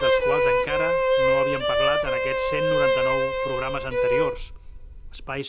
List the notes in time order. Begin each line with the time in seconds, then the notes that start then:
0.00 C5
0.20 B4
0.68 C5
1.60 D5
2.05 C5
3.90 B4